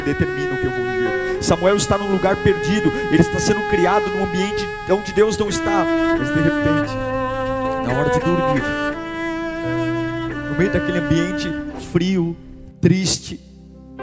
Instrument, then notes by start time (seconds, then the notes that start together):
cello
0.00 F#4
1.35 G#4
5.50 E4
6.17 D4
6.85 C4
7.92 B3
8.21 C4
8.60 D4
8.92 E4
10.32 D4